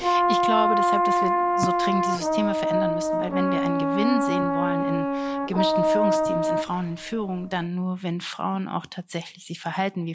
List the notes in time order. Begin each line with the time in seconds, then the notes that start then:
0.00 F4
2.20 D#4
3.29 C#4
5.56 D#4